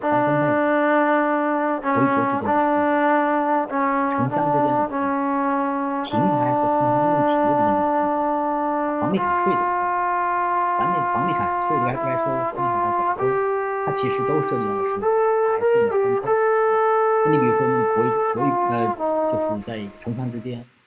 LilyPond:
\new Staff \with { instrumentName = "trombone" } { \time 4/4 \tempo 4 = 98 d'2. cis'4 | d'2 cis'4 d'4 | cis'2 d'2~ | d'2. f'4~ |
f'2.~ f'8 e'8~ | e'8 f'4 g'2~ g'8~ | g'8 a'4 ais'8 g'8 a'4.~ | a'2 f'4 dis'4 | }